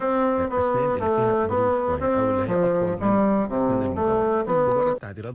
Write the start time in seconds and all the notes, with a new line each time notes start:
0.00 C4
0.49 B3
0.99 A3
1.48 B3
1.99 C4
2.47 F3
3.00 G3
3.48 C3
3.95 A3
4.46 B3